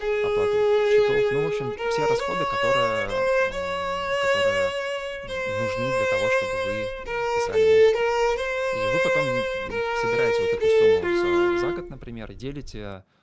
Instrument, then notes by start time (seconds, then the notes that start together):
violin
0.00 G#4
1.77 A#4
2.19 C#5
3.09 C5
3.51 C#5
5.28 C5
7.05 A#4
7.52 A4
7.94 A#4
8.37 C5
9.69 A#4
10.60 A4
11.03 F4